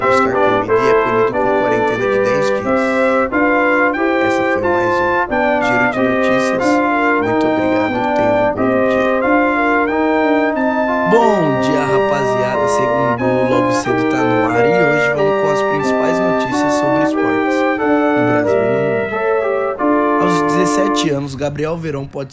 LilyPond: <<
  \new Staff \with { instrumentName = "trumpet" } { \time 4/4 \tempo 4 = 91 e''8 d''8 c''4 d''2 | e''4 f''4 g''4 a''4 | g''8 f''8 dis''4 f''4 g''4~ | g''4 dis''4 f''4 g''4 |
a''4 ais''2. | gis''4 g''4 f''4 ais''4 | a''2 g''4 fis''4 | e''2 d''2 | }
  \new Staff \with { instrumentName = "horn" } { \time 4/4 g'4 a'4 g'8 a'8 b'4 | c''4 b'4 c''2 | d''4 c''4. ais'4 c''8 | d''4 c''4. ais'4. |
dis''2 d''8 dis''8 d''4 | c''4 ais'8 c''8 d''2 | dis''4 d''4 ais'8 c''8 d''4~ | d''4 cis''4 a'2 | }
  \new Staff \with { instrumentName = "trombone" } { \time 4/4 c'8 d'8 e'4 d'4 g'4~ | g'4 f'4 g'4 f'4 | d'4 g'4 f'4 dis'4 | d'4 g'4 f'4 dis'4~ |
dis'8 f'8 g'2 f'4 | dis'8 f'8 g'8 a'8 ais'4 g'4~ | g'4 fis'4 g'4 a'4 | ais'4 a'8 g'8 f'2 | }
  \new Staff \with { instrumentName = "tuba" } { \time 4/4 c'8 b8 a4 b4 g4 | c'4 d'4 e'4 f'4 | b4 c'4 d'4 dis'4 | b4 c'4 d'4 dis'8 d'8 |
c'4 g8 c'8 g4 gis8 ais8 | c'8 d'8 dis'4 ais4 g4 | c'4 d'8 dis'4. d'4 | g4 a4 d'2 | }
>>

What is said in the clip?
buscar comida e é punido com quarentena de 10 dias. Essa foi mais um Giro de Notícias. Muito obrigado, tenham um bom dia. Bom dia, rapaziada. Segundo logo cedo tá no ar e hoje vamos com as principais notícias sobre esportes no Brasil e no mundo. Aos 17 anos, Gabriel Verão pode